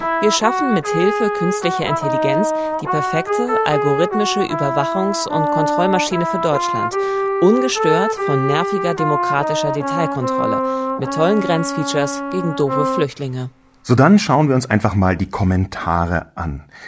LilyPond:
\new Staff \with { instrumentName = "trombone" } { \time 4/4 \tempo 4 = 147 e'4 fis'4 gis'2 | fis'8 e'8 dis'2 fis'4 | gis'8 a'8 gis'4 fis'4 e'4~ | e'4 d'2 e'4 |
f'4 g'2 a'4 | g'2 f'4 dis'4 | cis'4 c'2 cis'4~ | cis'2. c'4 | }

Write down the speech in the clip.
wir schaffen mit Hilfe künstlicher Intelligenz die perfekte algorithmische Überwachungs- und Kontrollmaschine für Deutschland, ungestört von nerviger demokratischer Detailkontrolle, mit tollen Grenzfeatures gegen doofe Flüchtlinge. So dann schauen wir uns einfach mal die Kommentare an,